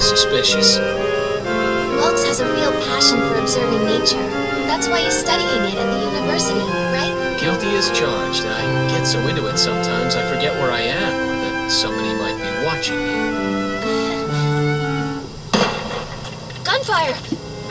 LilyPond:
<<
  \new Staff \with { instrumentName = "violin" } { \time 4/4 \tempo 4 = 126 dis''2. f''4 | cis''4 dis''4 f''4 dis''4~ | dis''4 f''4 fis''4 f''4 | dis''2 gis''4 g''4 |
gis''4 g''2. | f''2. g''4~ | g''4 a''4 g''4 fis''4 | e''2 fis''2 | }
  \new Staff \with { instrumentName = "clarinet" } { \time 4/4 c''4 ais'8 c''8 cis''4 c''4 | ais'4 gis'2.~ | gis'2 ais'8 c''8 cis''8 c''8 | ais'8 gis'16 g'16 gis'8 ais'8 c''2~ |
c''1~ | c''1~ | c''2 b'2~ | b'4 a'2. | }
  \new Staff \with { instrumentName = "clarinet" } { \time 4/4 gis'4 ais'4 gis'4 f'4~ | f'4 dis'4 cis'4 c'8 cis'8 | dis'8 c'8 cis'4. dis'8 f'4 | ais4 c'4 f'4. e'8 |
f'2 e'2 | a'2. e'4~ | e'2. d'4~ | d'4 cis'4 d'4 cis'4 | }
  \new Staff \with { instrumentName = "double bass" } { \time 4/4 gis4 g4 gis4 a4 | ais4 c'4 cis'4 gis8 ais8 | c'8 gis8 cis'8 c'8 ais4. gis8 | g4 f8 g8 f4 c'8 ais8 |
gis8 ais8 c'4 c2 | f2 f'4 c'4~ | c'4 a4 e'4 b8 a8 | g4 a4 d2 | }
>>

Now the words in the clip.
suspicious. Welks has a real passion for observing nature. That's why he's studying it at the university, right? Guilty as charged. I get so into it sometimes I forget where I am or that somebody might be watching me. Gunfire!